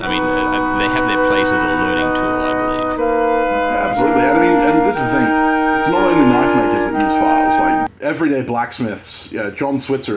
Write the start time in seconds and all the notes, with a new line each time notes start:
0.00 B3 D#4 F#4 B4
1.99 D#5
2.96 A#3 B4 F5
3.50 G#3
3.94 A#3 D4 A#4
4.93 D#4 G5
5.91 D4 F4 G#5
6.90 D#4 G5